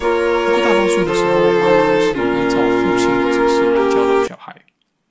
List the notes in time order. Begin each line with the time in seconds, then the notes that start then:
0.00 A#3 F4 A#4 C#5
1.05 F3 A4 C5
1.61 D#4
2.14 A#2 C#4 F4 A#4
3.21 A#3
3.76 G4